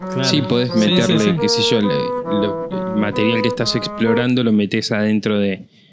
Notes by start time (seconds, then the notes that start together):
0.00 F#3
0.68 F3
0.89 F#3
1.11 G#3
1.36 A#3
1.81 B3
2.23 E3
2.70 F#3
3.10 B3
3.60 G#3
4.04 A#3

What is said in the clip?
Claro. Sí, podés Sí, sí, meterle, sí. qué sé yo, le- lo- el material que estás explorando lo metes adentro de,